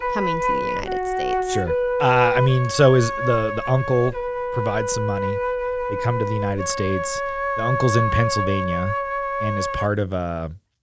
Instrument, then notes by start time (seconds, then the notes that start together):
flute
0.00 B4
0.83 F#4
1.66 B4
2.47 C#5
4.12 B4
6.58 C#5